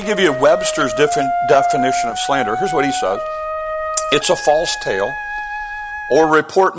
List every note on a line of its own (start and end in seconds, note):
0.00 1.04 D#5
1.04 2.09 F5
2.09 3.14 F#5
3.14 4.19 D#5
4.19 6.30 G#5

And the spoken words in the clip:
give you Webster's different definition of slander. Here's what he says it's a false tale or report